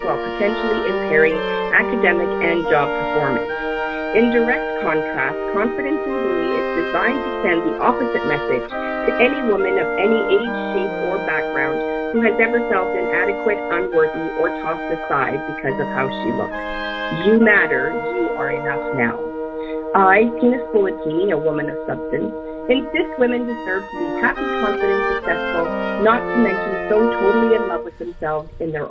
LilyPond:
<<
  \new Staff \with { instrumentName = "trumpet" } { \time 4/4 \tempo 4 = 69 d''2. f''4 | g''2 dis''2~ | dis''4 d''4 dis''4 f''4 | g''2 f''2 |
g''2 ais''4 gis''4 | f''2 g''2~ | g''2. ais''4 | g''4 f''8 dis''8 d''8 dis''8 d''4 | }
  \new Staff \with { instrumentName = "oboe" } { \time 4/4 ais'4. c''8 ais'2~ | ais'2. c''4~ | c''4 ais'4 g'4 ais'4~ | ais'1~ |
ais'2. c''4 | ais'1~ | ais'1 | dis''8 d''8 c''8 ais'8 a'4 ais'4 | }
  \new Staff \with { instrumentName = "horn" } { \time 4/4 f'4 g'8 a'8 g'4 d'4 | dis'2 g'2 | f'2 dis'4 d'4 | dis'2 d'2 |
dis'1~ | dis'4 d'4 dis'2~ | dis'2.~ dis'8 f'8 | g'4 c'4 f'2 | }
  \new Staff \with { instrumentName = "bassoon" } { \time 4/4 ais8 a8 g8 fis8 g4 ais4 | dis2 dis'4 c'4 | a4 ais4 c'4 ais8 gis8 | g8 f8 dis4 ais2 |
dis'2 g4 gis4 | ais2 dis2~ | dis2 dis'4. d'8 | c'8 ais8 a8 g8 f4 ais4 | }
>>